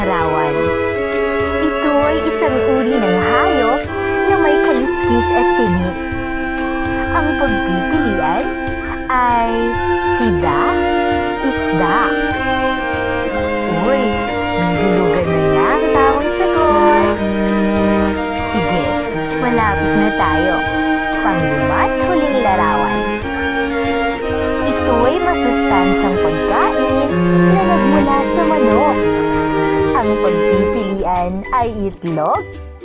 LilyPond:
<<
  \new Staff \with { instrumentName = "violin" } { \time 4/4 \tempo 4 = 62 e''2. f''4 | g''4 a''4 g''2~ | g''4.~ g''16 a''4 f''4 g''16~ | g''4.~ g''16 f''2 dis''16~ |
dis''8. d''4 dis''4 f''4 g''16~ | g''2. gis''4 | g''8 f''8 dis''4 f''4 dis''4 | cis''4 c''4 ais'4 c''4 | }
  \new Staff \with { instrumentName = "violin" } { \time 4/4 b'4 cis''2 d''4 | c''1~ | c''2~ c''8. ais'4~ ais'16~ | ais'8. c''2 ais'8 gis'8 g'16~ |
g'16 a'8 ais'2.~ ais'16~ | ais'2 c''2 | ais'4. gis'2~ gis'8~ | gis'8 ais'4 gis'4 g'8 gis'4 | }
  \new Staff \with { instrumentName = "viola" } { \time 4/4 gis'2 a'2 | g'4 f'4 e'2~ | e'4.~ e'16 f'2 dis'16~ | dis'2~ dis'8. d'4 dis'16~ |
dis'8. f'4 dis'4. d'8 dis'16~ | dis'1 | cis'4 dis'4 cis'4 dis'4 | f'8 dis'2.~ dis'8 | }
  \new Staff \with { instrumentName = "cello" } { \time 4/4 e'4 cis'4 a4 d'4 | e'4 f'4 c'2~ | c'4.~ c'16 f'4 d'4 dis'16~ | dis'16 d'8 c'8 ais8 gis4 ais4 c'16~ |
c'8. ais8 gis8 g4 ais4 dis16~ | dis8. dis'4~ dis'16 c'4 gis4 | ais4 c'4 cis'4 c'4 | f8 g8 gis4 dis4 gis4 | }
>>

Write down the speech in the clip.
larawan. Ito'y isang uri ng hayop na may kaliskis at tinik. Ang pagpipilian ay sida, isda. Uy, bibilugan na niya ang tamang sagot. Sige, malapit na tayo. Panglima't huling larawan. Ito'y masustansyang pagkain na nagmula sa manok. Ang pagpipilian ay itlog,